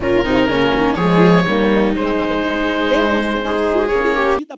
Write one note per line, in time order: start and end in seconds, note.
0.00 0.23 A#2
0.00 0.24 C#4
0.00 0.24 F4
0.00 0.95 A#4
0.23 0.47 C3
0.23 0.48 C4
0.23 0.48 D#4
0.47 0.71 C#3
0.47 0.98 A#3
0.47 0.96 C#4
0.74 0.96 D#3
0.95 1.45 F3
0.95 1.45 G#4
0.95 1.92 C#5
1.01 1.46 G#3
1.46 1.96 G3
1.46 1.94 A#3
1.46 3.42 D#4
1.94 3.40 G#3
1.94 3.91 G#3
1.94 3.87 C5
3.42 3.91 D#4
3.42 4.15 G#4
3.87 4.39 A#3
3.87 4.39 C#4
3.87 4.36 C#5
4.15 4.39 G4